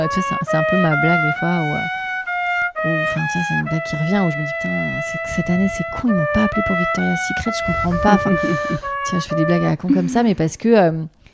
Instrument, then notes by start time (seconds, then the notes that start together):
trumpet
0.00 C#5
0.46 D#5
0.90 F5
1.35 F#5
2.25 F5
2.75 D#5
3.16 G#5
3.65 E5
6.07 D5
6.52 E5
6.97 F#5
7.44 E5
7.91 D5
8.81 C#5
9.29 D5